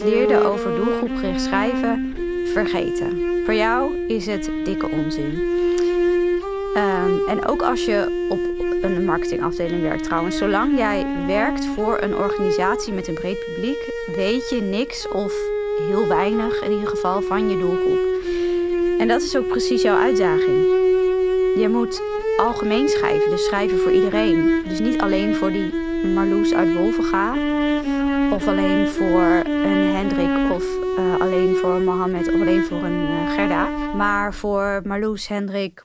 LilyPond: \new Staff \with { instrumentName = "viola" } { \time 4/4 \tempo 4 = 56 gis8 ais8 c'4 f'2 | dis'4 f'4 g'4 f'4~ | f'4 dis'4 cis'4 gis'4 | ais'2 gis'2 |
fis'4 f'4 fis'2~ | fis'8 gis'16 a'16 gis'4 fis'8 e'8 dis'4 | e'4. d'8 cis'8 d'8 e'8 d'8 | cis'8 fis'4. e'8 d'4. | }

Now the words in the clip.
leerde over doelgroepgericht schrijven vergeten. Voor jou is het dikke onzin. Ehm, en ook als je op een marketingafdeling werkt trouwens. Zolang jij werkt voor een organisatie met een breed publiek, weet je niks of heel weinig in ieder geval van je doelgroep. En dat is ook precies jouw uitdaging. Je moet algemeen schrijven, dus schrijven voor iedereen. Dus niet alleen voor die Marloes uit Wolvenga, of alleen voor een Hendrik, of uh, alleen voor Mohammed, of alleen voor een uh, Gerda, maar voor Marloes, Hendrik,